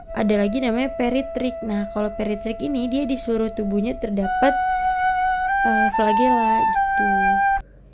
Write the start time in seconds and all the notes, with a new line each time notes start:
0.00 E5
4.21 F#5
5.47 G5
5.92 A5
6.74 G5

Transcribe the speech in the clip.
ada lagi namanya peritrik. Nah, kalau peritrik ini dia di seluruh tubuhnya terdapat uh, flagela gitu.